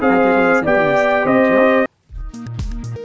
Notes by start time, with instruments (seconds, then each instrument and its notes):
0.00 tuba C4, trombone G#4, horn C5, trumpet F5
0.63 tuba B3, trombone G4, horn D5, trumpet G5
1.24 tuba C4, horn C5, trumpet D#5